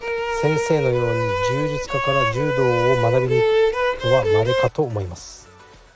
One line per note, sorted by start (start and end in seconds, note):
0.00 0.92 A#4
0.92 1.86 B4
1.88 2.33 C#5
2.33 3.27 B4
3.28 3.72 A4
3.72 3.96 B4
4.00 4.23 C5
4.23 4.45 A4
4.45 4.68 C5